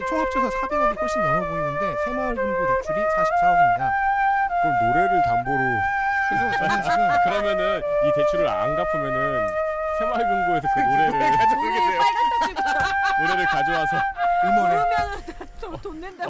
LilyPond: \new Staff \with { instrumentName = "flute" } { \time 4/4 \tempo 4 = 127 c''4. d''8 dis''4 d''4~ | d''4 c''4 dis''4 f''4 | g''4. f''2 g''8~ | g''2~ g''8 f''4 dis''8~ |
dis''8 d''4. dis''2~ | dis''4. f''4 g''4 a''8~ | a''8 ais''2 g''4.~ | g''2 f''2 | }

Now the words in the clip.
총 합쳐서 400억이 훨씬 넘어 보이는데 새마을금고 대출이 44억입니다. 그럼 노래를 담보로. 그래서 저는 지금 그러면은 이 대출을 안 갚으면은 새마을금고에서 그 노래를 노래 노래에 돼요. 빨간. 노래를 가져와서 음원에 부르면은 돈, 돈 낸다.